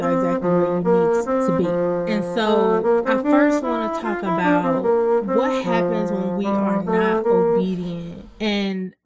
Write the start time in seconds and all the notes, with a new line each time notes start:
0.00 C4
0.41 F3
0.84 A#3
1.25 C4
1.61 F3
2.42 A3
2.82 A#3
3.04 C4
3.23 D4
3.62 E4
4.03 F4
4.25 E4
4.43 D4
4.62 C4
4.81 A#3
5.27 C4
5.63 F3
6.42 G3
6.85 A3
7.22 A#3